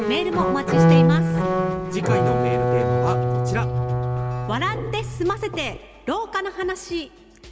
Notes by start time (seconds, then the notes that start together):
0.00 G#3
0.36 F#3
0.71 E3
1.37 F#3
2.06 B2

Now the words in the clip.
メールもお待ちしています。次回のメールテーマはこちら。笑って済ませて廊下の話。